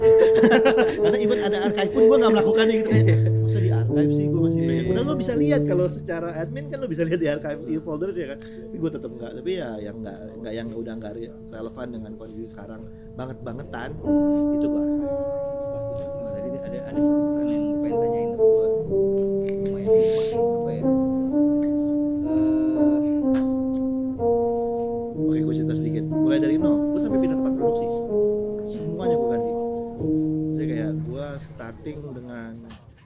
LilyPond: \new Staff \with { instrumentName = "tuba" } { \time 4/4 \tempo 4 = 62 a4 gis4 a4 a,4 | d8 e8 fis8 d8 a2~ | a1~ | a2~ a8 d'4 cis'8~ |
cis'4. d'4 ais8 a8 g8~ | g8 a8 ais8 c'8 d'4 dis'8 d'8 | c'4 ais4 dis4 dis'8 d'8 | c'8 ais8 gis4 ais4 dis4 | }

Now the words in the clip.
sih. Karena even ada archive pun gue nggak melakukannya gitu kayak masa di archive sih gue masih pengen. Padahal lo bisa lihat kalau secara admin kan lo bisa lihat di archive di folders ya kan. Tapi gue tetap nggak. Tapi ya yang nggak nggak yang udah nggak re- relevan dengan kondisi sekarang banget bangetan itu gue archive. Oh, tadi ada ada satu pertanyaan yang gue pengen tanyain tapi gue lumayan lupa nih. apa ya eh Oke, gue cerita sedikit. Mulai dari nol, gue sampai pindah tempat produksi. Semuanya gue ganti. Maksudnya kayak gue starting dengan